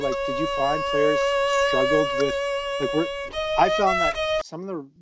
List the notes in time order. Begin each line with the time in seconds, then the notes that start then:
0.00 C#5
3.33 D#5
3.86 E5
4.14 D#5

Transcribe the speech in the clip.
Like did you find players struggled with like we're i found that some of the